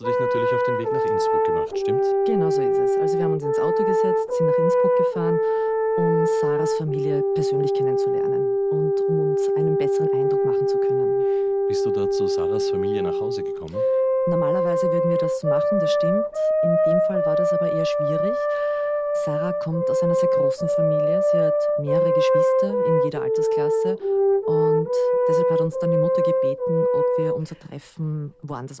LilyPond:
\new Staff \with { instrumentName = "horn" } { \time 4/4 \tempo 4 = 70 b'4 a'4 g'2 | a'4 b'4 a'2 | g'1~ | g'1 |
c''2 d''4 dis''4 | d''2. c''4 | d''4. c''4 b'8 a'4 | g'8 a'8 b'4 c''4 b'4 | }